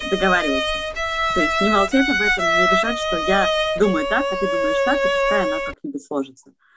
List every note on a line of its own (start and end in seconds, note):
0.00 0.93 D#5
0.95 1.90 E5
1.90 2.38 F#5
2.39 2.84 E5
2.84 3.79 D#5
3.82 5.72 C#5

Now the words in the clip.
договариваться. То есть не молчать об этом, не решать, что я думаю так, а ты думаешь так, и пускай она как-нибудь сложится.